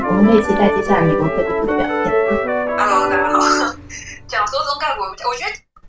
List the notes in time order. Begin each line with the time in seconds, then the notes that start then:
0.00 D4 F4 A4 D5
0.23 C4 E4
0.42 B3 D4 G4
0.60 A3 A4
0.86 G3 G4 B4
1.22 C#4 A4 E5
1.46 E4
1.66 D4 F#4 F#5
1.86 A4 B4
2.06 A3 C#5 E5
2.26 G4
2.42 B3 F#4 D5
2.67 E4 C#5
2.88 D4 G4 B4
3.08 C#4
3.25 D4 F#4 A4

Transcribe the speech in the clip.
我们可以期待接下来美国科技股的表现吗？Hello，大家好，讲说中概股，我觉得。